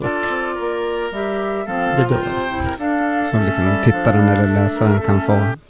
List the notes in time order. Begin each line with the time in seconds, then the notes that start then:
0.00 D4 F4 A4 D5
0.28 C4
0.54 A#3 A#4
1.11 G3 G4 E5
1.65 F3 C4 A4 F5
1.94 F4
2.09 A#4 G5
2.21 C3 C5
2.48 E4
2.63 A#4
2.77 D4 A4 F5
3.32 A3 C#4 E5
3.63 G3
3.88 F3 D4 F5
4.16 G3
4.43 A3 E5
4.74 A#4
5.00 C#4 A4
5.28 G4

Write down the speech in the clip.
och det dör. Så liksom tittaren eller läsaren kan få